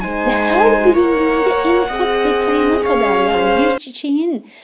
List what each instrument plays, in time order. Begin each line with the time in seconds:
0.00 cello G#3, horn D#4, viola C5, violin G#5
0.93 cello A#3, horn A#4, viola C#5, violin F#5
1.88 cello C4, horn G#4, viola D#5
2.83 cello C#4, viola C#5, violin F5
3.33 viola C5